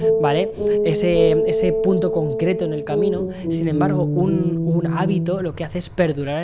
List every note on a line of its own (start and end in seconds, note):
0.00 0.55 A3
0.58 1.13 G#3
1.13 2.88 A3
2.88 3.16 G#3
3.18 3.43 F#3
3.43 3.70 E3
3.70 4.24 D3
4.24 5.34 E3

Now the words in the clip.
¿vale? Ese, ese punto concreto en el camino. Sin embargo, un, un, hábito lo que hace es perdurar